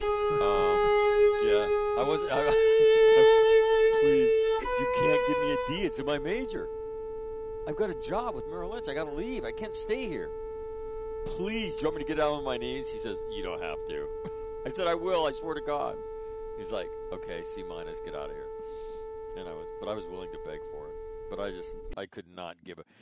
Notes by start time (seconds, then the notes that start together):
0.00 G#4
2.30 A4
4.64 B4
5.75 A4